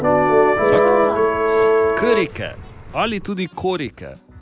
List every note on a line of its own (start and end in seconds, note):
0.00 0.28 B3
0.00 0.56 D4
0.00 0.58 F#4
0.00 1.15 D5
0.28 0.57 A3
0.56 1.14 G#3
0.56 2.26 E4
0.56 1.14 B4
1.14 2.27 A3
1.14 2.27 A4
1.14 2.28 C#5